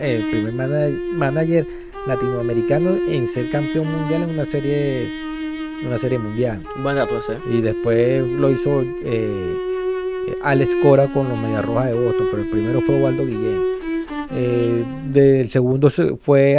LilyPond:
\new Staff \with { instrumentName = "viola" } { \time 4/4 \tempo 4 = 126 dis'4 f'2. | g'4 f'2 dis'4 | d'4 dis'2.~ | dis'2 gis'4. fis'8 |
f'2. fis'4~ | fis'2 f'4 cis'4~ | cis'4 fis'4 e'2 | fis'4 e'8 d'8 c'2 | }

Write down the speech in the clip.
el primer mana- manager latinoamericano en ser campeón mundial en una serie, una serie mundial. Un buen dato ese. Y después lo hizo eh, eh, Alex Cora con los Medias Rojas de Boston, pero el primero fue Osvaldo Guillén. Eh, del segundo se- fue